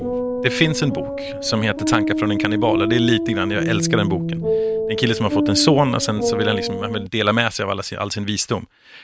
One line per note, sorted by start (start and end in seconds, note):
0.00 0.88 B3
0.88 1.76 C#4
1.76 2.64 D#4
2.67 3.53 E4
3.53 4.42 E3
4.42 5.28 A3
5.28 5.72 D4
5.72 6.16 C#4
6.18 7.06 A#3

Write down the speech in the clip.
det finns en bok som heter Tankar från en kannibal. Det är lite grann, jag älskar den boken. Det är en kille som har fått en son och sen så vill han, liksom, han vill dela med sig av alla sin, all sin visdom.